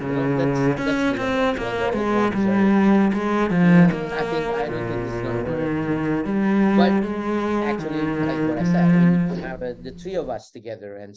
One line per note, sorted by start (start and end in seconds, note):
0.00 0.77 C#3
0.77 1.16 C#4
1.17 1.55 C4
1.57 1.93 A#3
1.93 2.32 G#3
2.33 3.11 G3
3.13 3.50 G#3
3.50 3.89 F3
3.91 4.68 A#3
4.68 5.45 A#2
5.47 6.24 D#3
6.24 7.02 G3
7.02 7.78 G#3
7.78 8.56 D#3
8.59 9.36 F3